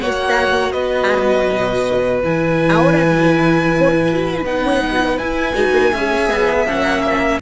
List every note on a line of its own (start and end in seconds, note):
0.00 0.74 A#3
0.00 2.22 F#4
0.00 0.72 C#5
0.00 0.72 F#5
0.72 1.48 B3
0.72 5.91 B4
0.72 2.20 D#5
1.51 2.23 B2
2.22 4.44 E3
2.22 4.44 E4
2.22 4.45 G#5
4.44 5.17 B3
4.44 5.19 D#4
4.44 5.18 F#5
5.17 5.54 E4
5.17 6.66 G#5
5.54 5.92 D#4
5.54 5.91 F#4
5.91 6.30 C#4
5.91 6.67 G#4
5.91 7.40 E5
6.30 6.67 B3
6.67 7.40 A#3
6.67 7.40 C#4
6.67 7.01 F#5
7.01 7.38 E5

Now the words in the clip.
estado armonioso. Ahora bien, ¿por qué el pueblo hebreo usa la palabra